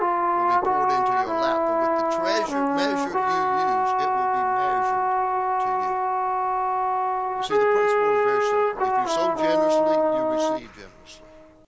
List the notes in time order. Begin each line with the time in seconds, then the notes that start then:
0.00 F4
0.64 F#4
1.26 E4
2.48 C#4
3.13 F#4
7.49 G#4
8.79 F#4
9.05 E4
9.37 D#4